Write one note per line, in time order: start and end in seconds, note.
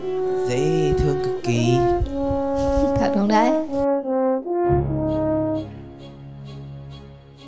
0.00 1.41 F#4
1.43 1.53 F4
1.54 1.62 D#4
1.62 2.02 F4
2.03 3.24 C#4
3.25 3.65 D#4
3.66 4.02 C#4
4.02 4.42 C4
4.44 4.85 F4
4.85 5.66 D#4